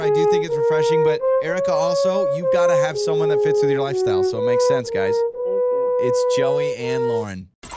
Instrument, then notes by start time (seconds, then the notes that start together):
horn
0.00 G#4
0.48 A#4
1.19 C5
1.45 C#5
2.41 C5
2.91 G#4
3.87 F#4
4.33 B4
4.84 A#4
5.34 B4
6.79 A#4